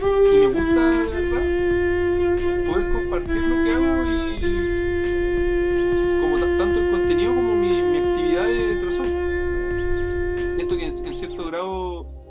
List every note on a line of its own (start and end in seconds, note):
0.00 0.53 G4
0.53 1.08 E4
1.13 3.26 F4
3.26 4.35 E4
4.41 11.47 F4